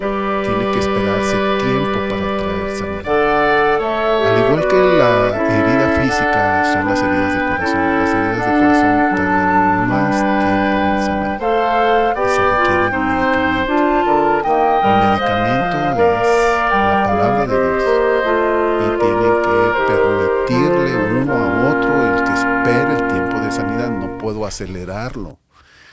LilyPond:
<<
  \new Staff \with { instrumentName = "flute" } { \time 4/4 \tempo 4 = 79 d''1 | fis''4 e''4 d''4 e''4 | fis''4 g''2 fis''4 | a''4 g''2 f''4 |
g''2 a''4 g''4 | f''2 g''8 f''8 dis''4~ | dis''4 d''4 c''2 | ais'1 | }
  \new Staff \with { instrumentName = "oboe" } { \time 4/4 b'1 | d''4 cis''4 b'4 a'4~ | a'4 b'4 a'2~ | a'4 b'2 c''4 |
d''4 c''4. ais'8 dis''4~ | dis''4 d''2 c''4~ | c''4 ais'2 a'4 | f'1 | }
  \new Staff \with { instrumentName = "clarinet" } { \time 4/4 g'1 | a'4. g'8 fis'4 e'4 | d'2 e'4 d'4~ | d'2. a'4 |
g'8 f'8 dis'4 f'4 ais8 ais'8 | c''4 ais'4. gis'8 g'4 | f'2 g'4 f'8 dis'8 | cis'1 | }
  \new Staff \with { instrumentName = "bassoon" } { \time 4/4 g1 | d4 a4 b4 cis'4 | d'4 b4 cis'4 d'4 | fis4 g2 a4 |
b4 c'4 d'8 d8 dis8 g8 | gis8 f8 ais4 g4 c'8 ais8 | a4 ais4 dis4 f4 | ais,1 | }
>>